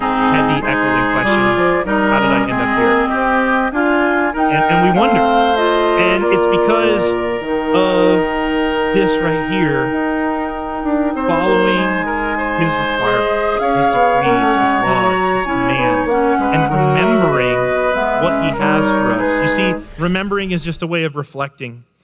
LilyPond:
<<
  \new Staff \with { instrumentName = "flute" } { \time 4/4 \tempo 4 = 97 gis'4 c''4 d''4 dis''4~ | dis''2 gis''4 g''4 | f''4 dis''4 d''2 | g''1~ |
g''2. gis''4~ | gis''4 dis''4 f''4 fis''4 | ais''4 gis''4 fis''4. e''8 | dis''4 e''4 cis''4 b'4 | }
  \new Staff \with { instrumentName = "oboe" } { \time 4/4 dis'4 gis'2 ais'4 | gis'4 g'4 f'4 ais'4 | c''2 ais'2~ | ais'1~ |
ais'2 c''4. ais'8 | c''2 cis''2~ | cis''2~ cis''8 b'8 ais'4 | b'2 ais'4 gis'4 | }
  \new Staff \with { instrumentName = "clarinet" } { \time 4/4 c'4 dis'4 f'4 dis'8 cis'8 | c'2 f'4 dis'4 | c'4 f'2. | dis'1~ |
dis'1~ | dis'4 gis'2 cis'4 | fis'4 e'8 dis'8 cis'4 fis'4~ | fis'4 b8 cis'8 dis'2 | }
  \new Staff \with { instrumentName = "bassoon" } { \time 4/4 gis,4 gis4 g8 f8 g4 | gis8 ais8 c'4 d'4 dis'4 | a2 ais4 ais,4 | dis1 |
dis'4. d'8 c'8 ais8 gis4~ | gis2 cis'8 b8 ais16 a16 gis8 | fis4 cis'8 b8 ais8 gis8 fis4 | b4 gis4 g4 gis4 | }
>>